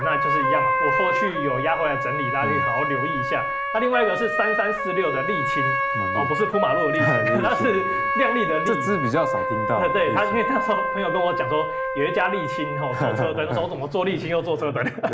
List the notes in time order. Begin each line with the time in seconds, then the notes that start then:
0.00 C#5
0.42 C5
1.33 C#5
3.92 D#5
4.77 C#5
6.53 D#5
7.41 C#5
9.14 C5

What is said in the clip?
那就是一样嘛，我后续有压回来整理，大家可以好好留意一下。嗯、那另外一个是三三四六的沥青哦，不是铺马路的沥青， 它是亮丽的丽。这只比较少听到。对，对他，因为那时候朋友跟我讲说，有一家沥青哦做车灯，说怎么做沥青又做车灯，